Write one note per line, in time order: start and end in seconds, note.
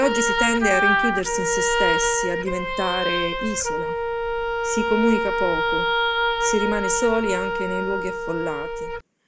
0.01 0.60 A#4
0.60 1.21 G4
1.24 2.46 A#4
2.46 3.64 C5
3.64 9.00 A#4